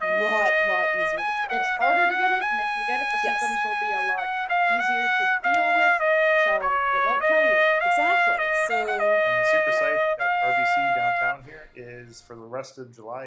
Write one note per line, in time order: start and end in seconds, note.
0.00 1.17 D#5
1.17 1.47 G#5
1.49 1.79 F#5
1.81 2.11 F5
2.11 2.41 F#5
2.41 4.17 G#5
4.17 4.47 F#5
4.49 4.78 F5
4.78 5.38 F#5
5.43 5.99 F5
5.99 6.59 D#5
6.61 7.20 C#5
7.20 7.80 D#5
7.80 8.38 F5
8.38 8.68 D#5
8.69 8.84 F5
8.87 8.99 F#5
8.99 10.19 D#5
10.19 11.39 F5